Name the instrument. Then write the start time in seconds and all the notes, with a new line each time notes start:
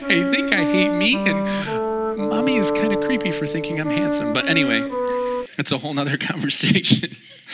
bassoon
0.00 C#4
0.54 D4
1.11 G3
1.65 A3
2.16 D3
3.83 D4
4.37 C#4
4.89 B3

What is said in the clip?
I think I hate me, and mommy is kind of creepy for thinking I'm handsome. But anyway, it's a whole nother conversation.